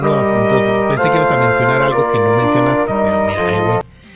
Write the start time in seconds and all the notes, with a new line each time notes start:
0.00 G3 G4 A#4 D#5
0.95 A3 F4 C5 F5
1.90 A#3 A#4 D5
2.40 D4
2.86 G3 D#4 D#5
3.35 F3 F4 A4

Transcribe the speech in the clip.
no, entonces pensé que ibas a mencionar algo que no mencionaste, pero mira, ahí voy.